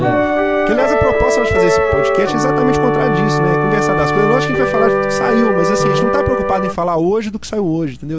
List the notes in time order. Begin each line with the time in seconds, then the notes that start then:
0.00 D4 F#4 D5 F#5
0.36 G4
0.76 A3 A4 E5
1.14 E4
1.53 A4 C#5
1.89 G4
2.24 D3 F#4 A4 D5
4.51 G3 G4 B4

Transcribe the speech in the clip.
É. Que aliás a proposta de fazer esse podcast é exatamente o contrário disso, né? Conversar das coisas. Lógico que a gente vai falar de tudo que saiu, mas assim, a gente Uhum. não tá preocupado em falar hoje do que saiu hoje, entendeu?